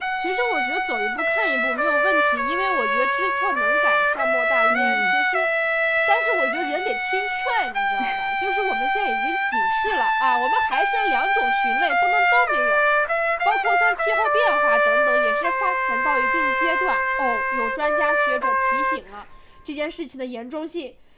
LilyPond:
\new Staff \with { instrumentName = "trumpet" } { \time 4/4 \tempo 4 = 101 fis''2 e''4 d''4 | cis''2 d''4 e''4 | fis''4 e''2 fis''4~ | fis''4 g''2. |
a''2 g''2 | f''4 d''4 e''8 f''16 g''16 f''8 e''8 | d''2 c''2~ | c''2 d''4 c''4 | }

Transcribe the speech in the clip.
其实，我觉得走一步看一步没有问题，因为我觉得知错能改，善莫大焉。其实。但是我觉得人得听劝，你知道吧？就是我们现在已经警示了啊，我们还剩两种禽类，不能都没有。包括像气候变化等等，也是发展到一定阶段哦。有专家学者提醒了这件事情的严重性，